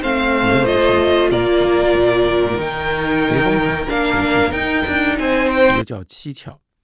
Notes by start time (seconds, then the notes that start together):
0.00 A3 C4 C5 F5
0.65 F4 D#5
1.30 A#3 A#4 D5
1.94 A#2
2.57 D#3 D#4 G5
3.88 A#3 D4 F5
4.51 D#4 G5
4.86 D4
5.18 C4 C5 G#5
5.50 G5